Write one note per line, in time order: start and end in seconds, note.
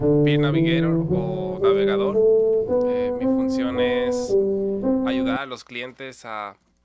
0.00 0.52 D3
0.52 1.05 E3
1.09 1.59 F#3
1.59 2.12 G3
2.12 2.66 A3
2.68 3.20 B3
3.20 3.74 C4
3.75 4.28 B3
4.28 4.81 G3
4.82 5.36 C4